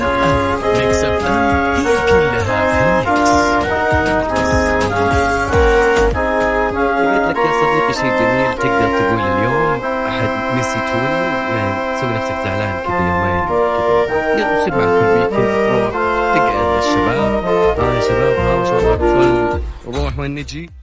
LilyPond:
<<
  \new Staff \with { instrumentName = "clarinet" } { \time 4/4 \tempo 4 = 98 cis''4 dis''4 f''4 fis''4 | gis''4 f''4 fis''4 gis''4 | f''4 fis''4 gis''4 f''4 | ais''4 a''4 f''8 g''8 gis''4 |
g''1~ | g''4 a''4 d''4 g''4 | f''4 dis''4 f''4 d''4 | dis''4 d''8 c''4. ais'4 | }
  \new Staff \with { instrumentName = "viola" } { \time 4/4 gis'2 cis''2 | c''4 ais'2 gis'4~ | gis'4 ais'4 gis'2 | cis''4 c''4 ais'4 c''4~ |
c''1~ | c''2 ais'2 | a'4 ais'4 c''4 ais'4~ | ais'8 a'8 ais'4. a'8 f'4 | }
  \new Staff \with { instrumentName = "trombone" } { \time 4/4 f'4 gis'2 ais'4 | dis'4 f'4 dis'2 | cis'2 dis'4 cis'8 dis'8 | f'4 dis'4 f'2 |
e'1~ | e'4 f'2 dis'8 d'8 | c'4 g'4 f'2 | dis'8 f'8 g'4 f'8. dis'16 d'4 | }
  \new Staff \with { instrumentName = "bassoon" } { \time 4/4 cis'4 c'4 cis'4 ais4 | c'4 d'4 dis'4 c'4 | cis'4 ais4 c'4 cis'4 | ais4 c'4 cis'4 c'8 ais8 |
c'1~ | c'4 f4 ais4 dis4 | f4 g4 a4 ais8 d'8 | g8 f8 dis4 f4 ais,4 | }
>>